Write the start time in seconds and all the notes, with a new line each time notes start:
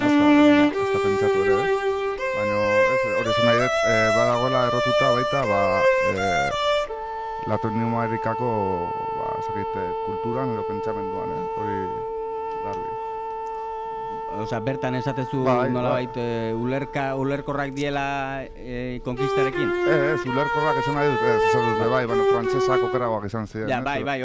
0.00 D4
0.72 G4
2.18 C5
3.24 D5
3.59 E5
4.34 D5
5.42 C5
6.16 F5
6.50 D5
6.88 A4
19.16 G4
19.53 F4
20.25 A#4
20.95 A4
22.08 G4
22.43 F#4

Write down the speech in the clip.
no? Ez da, ez, Baina, da, ez da pentsatu ere ez. Baina, ez, hori esan nahi dut, e, badagoela errotuta baita, ba, e, Latinoamerikako, ba, ezakit, e, kulturan edo pentsamenduan, eh? hori garbi. Osea, bertan esatezu Bai, nolabait e, ulerka, ulerkorrak diela e, konkistarekin? Ez, ulerkorrak esan nahi dut, ez, esan dute, bai, bueno, frantsesak okeragoak izan ziren. Ja, bai, bai,